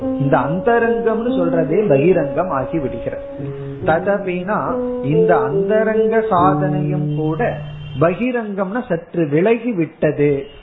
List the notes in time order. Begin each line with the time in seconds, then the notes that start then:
0.00 C4
0.40 C#4
0.83 A#3
1.26 C4
1.68 G#3
2.11 C#4
3.38 C#3
3.81 F#3
4.67 B3
5.11 A3
5.50 G3
5.91 A3
6.37 D3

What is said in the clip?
இந்த அந்தரங்கம்னு சொல்றதே பகிரங்கம் ஆகி விடுகிறது ததபினா இந்த அந்தரங்க சாதனையும் கூட பகிரங்கம்னா சற்று விலகி விட்டது.